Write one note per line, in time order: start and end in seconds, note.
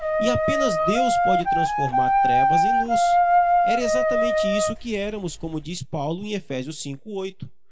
0.00 0.94 D#5
0.94 1.42 F5
1.45 1.65 G5
1.65 1.89 G#5
1.91 2.86 G5
2.87 3.79 F5
3.79 4.74 D#5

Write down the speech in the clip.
E apenas Deus pode transformar trevas em luz. Era exatamente isso que éramos, como diz Paulo em Efésios 5:8.